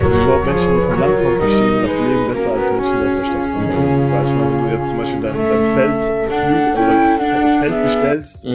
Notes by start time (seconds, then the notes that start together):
0.00 F#3 F#4 A#4 C#5
0.46 F3 G#4
0.72 B4
0.94 F#3 F#4 A#4
1.17 F4
1.39 G3 D#4 D#5
1.84 G#3 G#4 B4
2.32 A#3 C#4 F#4 A#4
2.56 B3
2.77 C#4 G#4
3.26 F4
3.53 D#4
3.73 C#3 F4
5.33 A3 A4 E5
6.29 D4 F#5
6.75 C#4 E4 G5
7.17 D4 F#5
7.66 B3 G#4 E5